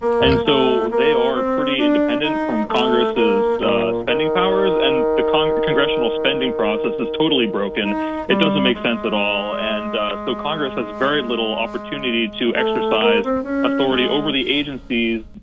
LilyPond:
\new Staff \with { instrumentName = "bassoon" } { \time 4/4 \tempo 4 = 134 ais4 a4 ais4 c'4 | d'4 dis'4 a4 ais4 | ais,4 dis2.~ | dis1~ |
dis4. dis'4 g4 gis8~ | gis1~ | gis1 | a4 ais8 c'8 cis'4 gis4 | }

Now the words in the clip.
And so they are pretty independent from Congress's uh, spending powers, and the con- congressional spending process is totally broken. It doesn't make sense at all, and uh, so Congress has very little opportunity to exercise authority over the agencies,